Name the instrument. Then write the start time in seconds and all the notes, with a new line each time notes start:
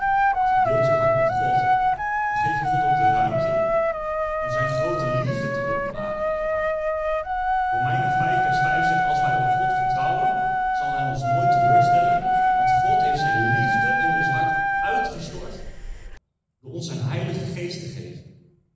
flute
0.00 G5
0.33 F#5
0.64 E5
1.29 F#5
1.97 G#5
2.63 F#5
3.29 E5
3.92 D#5
5.25 C#5
5.93 D#5
7.22 F#5
11.20 F5
12.18 F#5
13.17 G5